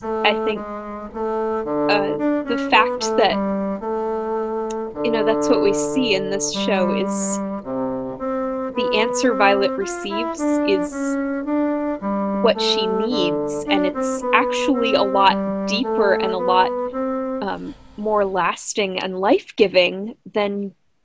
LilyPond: \new Staff \with { instrumentName = "bassoon" } { \time 4/4 \tempo 4 = 110 a4 gis4 a4 d4 | d'8 cis'8 b8 a8 g4 a4~ | a4 d2. | g2 c4 c'4 |
b4 c'4 f'8 e'8 d'4 | cis'4 d'4 g4 a4 | d4 d'8 c'8 b4 c'4 | g4 a4 b4 c'4 | }